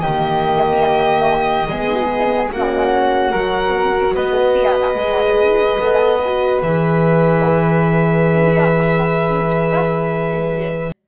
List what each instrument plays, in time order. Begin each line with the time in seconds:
0.00 double bass D#3, horn A#3, flute G4, violin D#5
1.67 double bass G#3, horn B3, flute G#4
2.52 double bass A#3, horn C#4, flute F#4, violin F#5
3.31 double bass F#3, horn F#4, flute A#4
4.14 double bass B3, flute B4, violin D#5
4.95 double bass G#3, horn G#4
5.79 double bass B3, horn A4
6.24 horn F#4
6.62 double bass E3, horn G#4, violin E5